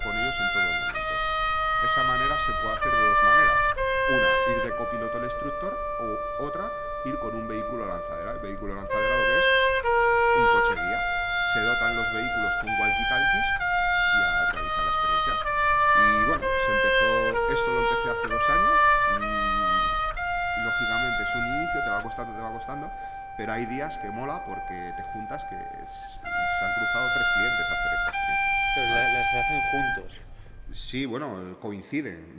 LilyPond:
\new Staff \with { instrumentName = "oboe" } { \time 4/4 \tempo 4 = 64 f''4 dis''2 d''4 | c''4 d''2.~ | d''4. c''4 ais'4 f''8~ | f''4. g''4 f''4 dis''8~ |
dis''8 d''4 c''4 ais'4 d''8~ | d''8 dis''4 f''2 g''8~ | g''1 | f''2 g''2 | }